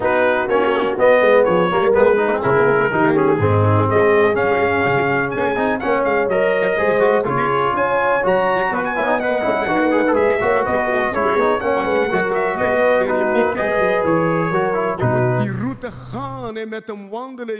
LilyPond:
<<
  \new Staff \with { instrumentName = "trumpet" } { \time 4/4 \tempo 4 = 124 b'4 cis''4 dis''4 cis''4 | b'4 ais'4. gis'4. | dis''4 f''2 gis''4 | fis''8 f''8 dis''2 cis''4 |
gis''4 ais''4 b'16 gis''8. fis''4~ | fis''4 e''4 dis''4 cis''4 | fis''4. e''8 dis''4 b'4 | dis''4 cis''2 b'4 | }
  \new Staff \with { instrumentName = "horn" } { \time 4/4 fis'2~ fis'8 b'8 gis'8 ais'8~ | ais'8 gis'4. g'4 dis'4 | gis'1 | cis''2 c''4 gis'4 |
cis''2 b'8 cis''8 dis''4 | b'4. cis''8 b'8 fis'8 gis'4 | cis''8 b'8 ais'4 b'4 fis'4 | b'2 ais'4 fis'4 | }
  \new Staff \with { instrumentName = "trombone" } { \time 4/4 dis'4 cis'4 b4. ais8 | b8 dis'8 e'4 dis'8 cis'8 c'4~ | c'4 cis'2~ cis'8 dis'8 | cis'4 ais'4 gis'8 fis'8 f'4~ |
f'4 fis'4. e'16 dis'16 b'8 e'8 | fis'8 gis'16 a'16 gis'8 fis'4. e'8 dis'8 | cis'4 fis'2 dis'4 | gis'2 fis'8 e'8 dis'4 | }
  \new Staff \with { instrumentName = "tuba" } { \time 4/4 b4 ais4 b8 gis8 f8 g8 | gis4 cis4 dis4 gis,4 | gis4 cis'4 cis4 cis'8 c'8 | ais8 gis8 fis4 gis4 cis4 |
cis'4 fis4 b4. cis'8 | dis'4 gis8 ais8 b4 cis'8 b8 | ais8 gis8 fis4 b4. ais8 | gis8 fis8 e4 fis4 b,4 | }
>>